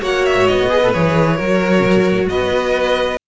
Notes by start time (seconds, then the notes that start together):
0.00 A#3 F#4 C#5 F#5
0.25 E5
0.47 B3 D#5
0.69 G#4 B4
0.83 A4
0.93 E3 G#4 C#5
1.36 F#3 F#4 A#4
2.29 B3 B4 D#5